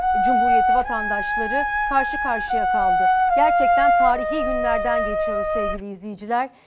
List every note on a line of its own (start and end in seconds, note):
0.00 0.82 F#5
0.84 2.48 G#5
2.48 3.30 F#5
3.30 4.12 F5
4.12 5.77 D#5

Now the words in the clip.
Cumhuriyeti vatandaşları karşı karşıya kaldı. Gerçekten tarihi günlerden geçiyoruz sevgili izleyiciler.